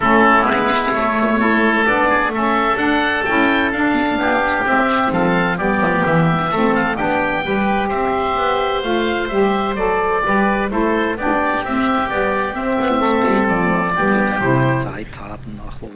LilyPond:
<<
  \new Staff \with { instrumentName = "oboe" } { \time 4/4 \tempo 4 = 129 a'4 b'4 cis''2 | d''4 e''4 fis''4 g''4 | f''2 e''4 f''4 | d''4 e''4. f''8 g''4~ |
g''4 e''2 f''4 | e''4 d''2 c''4 | d''4 e''4 d''4 e''4~ | e''4 d''2 c''4 | }
  \new Staff \with { instrumentName = "oboe" } { \time 4/4 e'2. a'4~ | a'8 gis'8 a'2.~ | a'4 g'2 a'4 | g'2 a'4 g'4 |
b'4 c''2.~ | c''2 b'4 a'4 | g'1 | a'2 g'2 | }
  \new Staff \with { instrumentName = "saxophone" } { \time 4/4 cis'4 b4 a4 e'4 | d'4 cis'4 d'4 e'4 | d'2 c'2 | b2 c'4 d'4 |
g'2. f'4 | g'4 a'4 g'4 e'4 | d'4 c'4 g4 c'4~ | c'2 b4 e'4 | }
  \new Staff \with { instrumentName = "double bass" } { \time 4/4 a4 gis4 a2 | b4 a4 d'4 cis'4 | d'4 b4 c'4 f4 | g8 f8 e4 a4 b4 |
g4 c'4 b4 a4 | g4 fis4 g4 a4 | b4 c'4 b4 c'8 b8 | a8 g8 f4 g4 c4 | }
>>